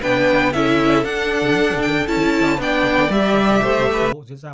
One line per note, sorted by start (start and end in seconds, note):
0.00 0.54 B3
0.00 0.53 D4
0.00 0.52 B4
0.00 0.52 G5
0.52 1.04 C#4
0.52 1.04 E4
0.52 2.61 A4
0.52 1.04 E5
1.04 2.07 D4
1.04 2.06 D4
1.04 1.81 F#5
1.81 2.07 G5
2.06 2.58 C#4
2.06 2.58 E4
2.06 2.59 A5
2.58 3.09 B3
2.58 3.10 D4
2.58 3.63 D5
2.58 3.11 G5
3.09 3.60 G3
3.09 4.12 G4
3.09 4.12 E5
3.62 4.12 A3
3.62 3.89 C5
3.92 4.12 B4